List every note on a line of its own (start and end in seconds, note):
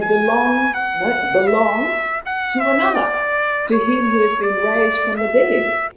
0.00 0.73 G#5
0.73 1.47 F#5
1.47 2.21 E5
2.25 2.59 F#5
2.59 2.94 E5
2.94 3.68 D5
3.71 4.41 C#5
4.41 5.15 D5
5.16 5.90 E5